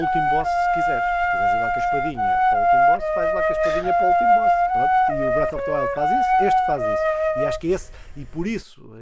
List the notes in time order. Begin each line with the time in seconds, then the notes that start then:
0.00 F#5
0.43 F5
2.15 F#5
2.54 F5
2.98 D#5
3.82 F5
4.67 F#5
5.09 D#5
5.54 C#5
5.95 F#5
6.76 D#5